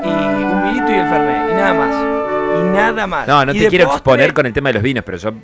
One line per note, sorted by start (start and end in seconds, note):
0.00 0.73 G3
0.00 1.51 D4
0.00 0.76 B4
0.00 0.37 E5
0.40 0.54 F#5
0.54 0.73 G5
0.73 2.21 A3
0.73 2.98 A4
0.73 1.46 F#5
1.46 1.83 E5
1.53 2.23 C#4
1.87 2.98 D5
2.23 2.97 D3
2.23 2.98 F#4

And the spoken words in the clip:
y un vinito y el fernet, y nada más. Y nada más. No, no Y te quiero postre, exponer con el tema de los vinos, pero yo